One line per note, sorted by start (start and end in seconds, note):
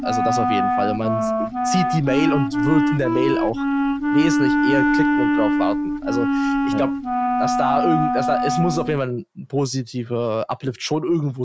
0.00 0.99 B3
0.99 1.49 A3
1.50 2.00 B3
2.01 2.50 C#4
2.50 3.00 D4
3.00 3.50 E4
3.52 3.99 C#4
3.99 5.99 D4
6.01 7.00 C#4
7.00 8.98 B3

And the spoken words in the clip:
Also das auf jeden Fall. Und man zieht die Mail und wird in der Mail auch wesentlich eher klicken und drauf warten. Also ich glaube, ja. dass da irgend, dass da, es muss auf jeden Fall ein positiver Uplift schon irgendwo